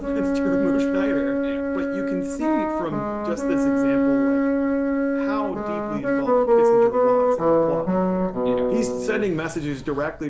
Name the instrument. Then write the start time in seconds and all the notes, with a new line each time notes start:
bassoon
0.00 C#4
2.39 D#4
2.90 G#3
3.36 C#4
5.53 G#3
6.02 C#4
6.24 B3
6.46 A#3
6.90 B3
7.37 E3
7.85 F#3
8.32 B2